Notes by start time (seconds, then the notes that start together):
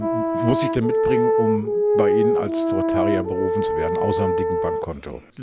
0.00 E4
0.80 A4
1.63 G#4
2.43 E4
3.24 A4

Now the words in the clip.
muss ich denn mitbringen, um bei Ihnen als Rotarier berufen zu werden, außer einem dicken Bankkonto?